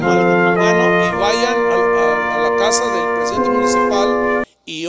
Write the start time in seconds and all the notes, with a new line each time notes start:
0.00 F3 C4 A4 F5
0.56 F4 D#5
1.10 A#3 A#4 D5
3.33 B3 G#4 C5
3.92 D5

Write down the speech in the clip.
mangano y vayan a, la casa del presidente municipal y